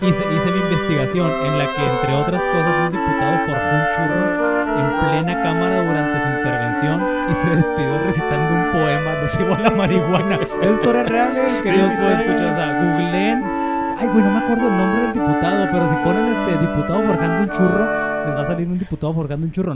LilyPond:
<<
  \new Staff \with { instrumentName = "flute" } { \time 4/4 \tempo 4 = 103 d''2 e''4 fis''4 | g''4 a''8 g''8 f''4 d''4 | e''8 g''8 f''8 e''8 fis''2 | g''2 fis''4 f''8 e''8~ |
e''2 d''4 e''4 | g''4 fis''4. g''8 a''4 | g''2 fis''2 | e''2 d''2 | }
  \new Staff \with { instrumentName = "oboe" } { \time 4/4 b'2 c''2 | d''4 a'2~ a'8 f'8 | ais'4 a'2. | b'8 cis''8 d''2.~ |
d''4 cis''4 a'2~ | a'1 | b'4 cis''4 a'4 b'4~ | b'4 a'8 g'8 fis'2 | }
  \new Staff \with { instrumentName = "clarinet" } { \time 4/4 g'2. a'4 | g'8 f'8 e'4 d'2~ | d'4 cis'4 d'2~ | d'4. e'8 fis'8 d'8 b'4 |
a'4. g'8 fis'4 e'8 d'8 | e'8 cis'8 d'2 e'4 | d'4 e'4 d'2~ | d'4 cis'4 a2 | }
  \new Staff \with { instrumentName = "bassoon" } { \time 4/4 g2 c'4 b8 a8 | b4 cis'4 d'4 f8 ais8 | a8 e8 a4 d4 d'8 cis'8 | b4 ais4 a4 gis4 |
a2 d4 cis'8 b8 | cis'8 a8 d'2 cis'4 | b4 a4 d'8 cis'8 b8 a8 | g4 a4 d2 | }
>>